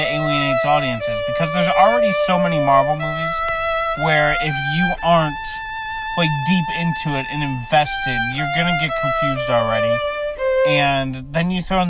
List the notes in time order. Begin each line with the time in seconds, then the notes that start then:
0.00 E5
1.00 D5
2.99 E5
3.97 F5
4.46 G5
4.97 A5
7.84 G5
8.37 F5
8.88 E5
9.35 D5
10.37 C5